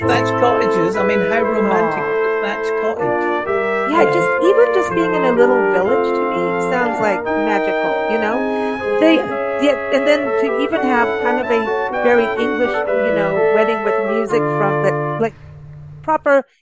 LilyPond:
<<
  \new Staff \with { instrumentName = "trumpet" } { \time 4/4 \tempo 4 = 126 a'2 b'4 c''4~ | c''2~ c''16 d''4 e''8.~ | e''16 f''4 d''4 c''4 ais'8.~ | ais'16 f''2. g''8.~ |
g''4. gis''2 e''8~ | e''2~ e''8 fis''4. | a''4 g''4 fis''4 e''4~ | e''2 d''2 | }
  \new Staff \with { instrumentName = "horn" } { \time 4/4 e'2 b'4. a'8~ | a'2~ a'16 f'4 ais'8.~ | ais'16 c''4. ais'8 a'4 g'8.~ | g'16 f'4 a'4 ais'4.~ ais'16~ |
ais'4. gis'4 c''4 cis''8~ | cis''2 b'8 a'4. | e''8 cis''8 d''8 a'4 d''4.~ | d''4 cis''4 a'2 | }
  \new Staff \with { instrumentName = "trombone" } { \time 4/4 c'2 e'2~ | e'2~ e'16 d'4 g'8.~ | g'16 f'2~ f'8 dis'8 d'8.~ | d'16 c'2 d'4 dis'8.~ |
dis'2~ dis'8 gis'4.~ | gis'4. a'8 g'8 fis'8 e'8 d'8 | e'8 fis'4 e'8 fis'8 g'16 a'16 b'4 | a'4. g'8 f'2 | }
  \new Staff \with { instrumentName = "tuba" } { \time 4/4 a,4 a4 gis4 a4~ | a2~ a16 ais4 g8.~ | g16 a4 ais4 f4 g8.~ | g16 a4 f4 ais4 dis'8.~ |
dis'8 cis'4 c'4 gis4 cis'8~ | cis'4. a4 d'8 cis'8 b8 | cis'8 a8 b8 cis'8 d'8 b8 g8 e8 | a2 d2 | }
>>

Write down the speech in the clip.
thatched cottages. I mean, how romantic Oh, is a thatched cottage? You yeah, know? just even just being in a little village to me sounds Yeah, like magical, you know? They, yeah, yeah, and then to even have kind of a very English, you know, wedding with music from that, like proper